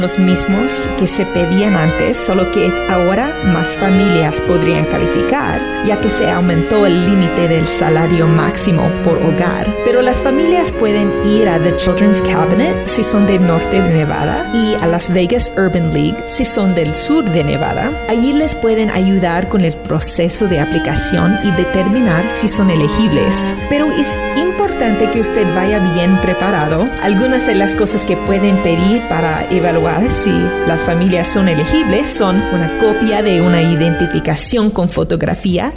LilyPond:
<<
  \new Staff \with { instrumentName = "violin" } { \time 4/4 \tempo 4 = 56 f''4 fis''4 f''4 fis''8 f''8 | dis''4 gis''8 fis''8 f''2 | dis''2 cis''2 | dis''8 f''8 fis''4 f''2~ |
f''2. g''4~ | g''8 gis''8 ais''4 gis''4 f''8 gis''8~ | gis''4 g''4 f''2 | g''4 gis''4 g''4 f''8 g''8 | }
  \new Staff \with { instrumentName = "violin" } { \time 4/4 gis'4 ais'8 c''8 d''4 dis''4 | ais'4 gis'2 cis''4~ | cis''4 c''4 gis'4 ais'4 | fis'8 gis'8 ais'2.~ |
ais'1 | c''4 cis''4 c''4 gis'4 | d''4 ais'4 c''4 ais'8 gis'8 | g'4 c''4 ais'8 a'4. | }
  \new Staff \with { instrumentName = "viola" } { \time 4/4 cis'4. dis'8 f'4 ais'8 gis'8 | fis'8 f'8 dis'4 cis'8 dis'8 f'4 | ais'4 gis'8 fis'8 f'4 fis'4 | dis'2 d'2~ |
d'2. dis'4~ | dis'2. f'4~ | f'4 dis'2 d'4~ | d'4 dis'4 e'4 d'4 | }
  \new Staff \with { instrumentName = "cello" } { \time 4/4 cis'8 c'8 ais2 dis4 | dis'8 cis'8 c'4 cis'8 c'8 ais8 gis8 | fis4 gis4 cis4 fis4 | b4 ais8 gis8 ais2~ |
ais2. dis'8 d'8 | c'8 ais8 gis8 g8 gis4 cis'8 c'8 | ais4 dis'4 gis4 ais4 | b4 c'4 cis'4 d'4 | }
>>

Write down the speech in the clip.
los mismos que se pedían antes, solo que ahora más familias podrían calificar, ya que se aumentó el límite del salario máximo por hogar. Pero las familias pueden ir a The Children's Cabinet si son del norte de Nevada y a Las Vegas Urban League si son del sur de Nevada. Allí les pueden ayudar con el proceso de aplicación y determinar si son elegibles. Pero es importante que usted vaya bien preparado. Algunas de las cosas que pueden pedir para evaluar si las familias son elegibles son una copia de una identificación con fotografía